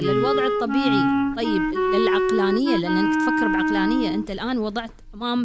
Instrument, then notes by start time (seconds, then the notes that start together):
clarinet
0.00 G#4
0.64 C#4
1.41 D#4
1.72 F#4
2.62 E4
2.83 D#4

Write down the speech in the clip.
للوضع الطبيعي. مم. طيب للعقلانية لأنك تفكر بعقلانية أنت الآن وضعت أمام